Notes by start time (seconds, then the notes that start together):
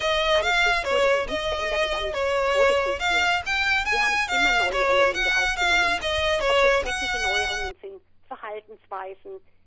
0.00 D#5
0.42 F5
0.84 C#5
1.28 D#5
2.13 C#5
2.99 F5
3.46 G5
3.85 G#5
4.28 F5
4.72 C#5
5.14 F#5
5.56 F5
6.01 D#5
6.40 C#5
6.85 F#5